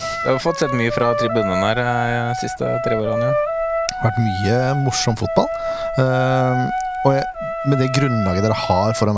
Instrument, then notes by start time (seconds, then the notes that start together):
flute
0.00 E5
0.44 C#5
0.88 D5
1.29 E5
1.71 F#5
2.58 E5
3.03 D5
3.46 E5
3.87 F#5
5.21 E5
6.04 F#5
7.33 E5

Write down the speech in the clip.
Jeg har fått sett mye fra tribunen her eh, de siste tre årene, Jørn. Det har vært mye morsom fotball. Uh, og jeg, med det grunnlaget dere har foran